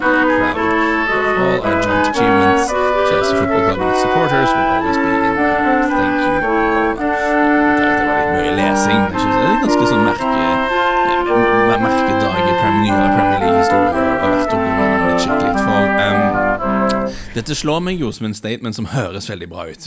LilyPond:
<<
  \new Staff \with { instrumentName = "flute" } { \time 4/4 \tempo 4 = 112 b'4 cis''4 dis''4 e''8 gis''8 | fis''4 d''4 e''4 fis''4 | g''4 a''4 fis''4 g''4~ | g''4 fis''2. |
g''4 a''4 ais''2 | a''4 g''2 a''4 | g''4 f''4 e''2 | d''8 e''16 f''16 d''2 c''4 | }
  \new Staff \with { instrumentName = "oboe" } { \time 4/4 fis'8 gis'8 a'2 b'4 | cis''4 b'4. a'8 b'4~ | b'4 a'2 b'4 | cis''4 a'2. |
ais'4 c''4 ais'4 c''4~ | c''4 d''4 c''2~ | c''8 b'8 a'4 g'4 a'4~ | a'8 f'8 g'4. f'8 e'4 | }
  \new Staff \with { instrumentName = "clarinet" } { \time 4/4 dis'4 e'4 fis'4 e'8 dis'8 | cis'4 fis'8 g'4 a'8 fis'4 | e'2 d'2 | e'4 d'2.~ |
d'4 dis'4 f'4 c'4 | f'2 e'4 f'8 e'8 | d'4 c'8 d'8 e'8 d'8 c'4~ | c'2 b4 g4 | }
  \new Staff \with { instrumentName = "bassoon" } { \time 4/4 b4 a4 gis8 fis8 gis4 | ais4 b4 cis'4 dis'4 | e'4 cis'4 d'8 c'8 b4 | a4 d'2 d4 |
g4 c'4 d'4 e'4 | f'4 ais4 c'4 f4 | g4 a8 b8 c'8 b8 a8 g8 | f8 d8 g4 g,4 c4 | }
>>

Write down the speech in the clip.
I am proud of all our joint achievements. Chelsea Football Club and its supporters will always be in my heart. Thank you, Roman. Beklager at det var litt mye lesing, men jeg synes det er ganske sånn merke merkedag i Premier, nyere Premier League-historie og, verdt å gå gjennom litt skikkelig. For um, dette slår meg jo som en statement som høres veldig bra ut.